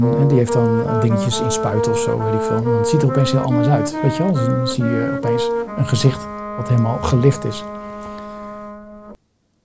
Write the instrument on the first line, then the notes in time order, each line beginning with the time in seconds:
bassoon
0.00 A#2
0.46 A#3
0.85 A3
1.08 G3
1.29 A3
1.73 A#3
2.18 A3
2.63 A#3
3.07 C4
3.48 D4
3.91 D#4
4.33 C4
4.78 C#4
5.22 A#3
5.66 G#3